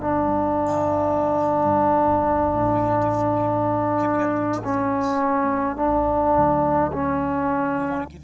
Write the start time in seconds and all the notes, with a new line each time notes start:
0.00 D4
4.64 C#4
5.75 D4
6.92 C#4